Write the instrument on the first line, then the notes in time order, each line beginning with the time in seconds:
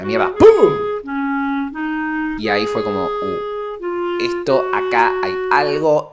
clarinet
0.00 F#4
0.32 G#4
1.03 C#4
1.71 D#4
2.42 G#4
3.79 F4
4.45 F#4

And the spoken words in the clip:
de mierda. ¡Pum! Y ahí fue como, uh, esto acá hay algo,